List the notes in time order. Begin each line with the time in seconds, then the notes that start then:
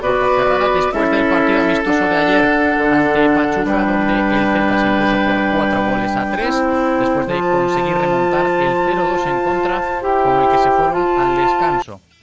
0.00 B3 F#4 B4 D5
0.91 C#4 E4 A4 E5
1.84 D4 F#5
2.77 D3
3.64 G3 B4 G5
6.37 C4 E4 C5
7.26 F3 F4 A5
9.13 F4
10.00 E4 G4 G5
10.91 F4 A5